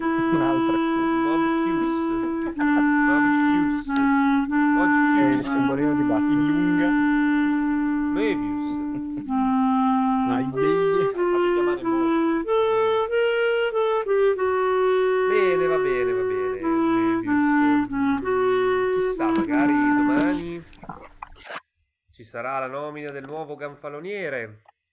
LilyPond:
\new Staff \with { instrumentName = "clarinet" } { \time 4/4 \tempo 4 = 94 e'1 | d'2 cis'4 d'4~ | d'8 cis'8 d'2.~ | d'2~ d'8 c'4.~ |
c'8 g'4 f'4 e'4 a'8~ | a'8 ais'4 a'8 g'8 fis'4.~ | fis'2 e'4 d'4 | cis'8 fis'4. e'8 d'4. | }